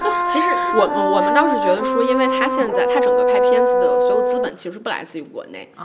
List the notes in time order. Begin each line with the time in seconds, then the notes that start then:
0.00 F4
0.87 D4
1.78 C4
2.69 B3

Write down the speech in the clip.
其实我我们倒是觉得说，因为他现在他整个拍片子的所有资本其实不来自于国内，